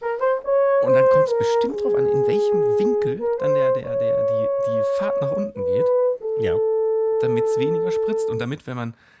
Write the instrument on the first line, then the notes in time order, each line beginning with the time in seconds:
horn
0.01 A#4
0.19 C5
0.44 C#5
0.85 C5
1.27 A#4
1.69 G#4
3.19 A#4
3.38 C5
3.82 C#5
5.55 B4
6.21 A4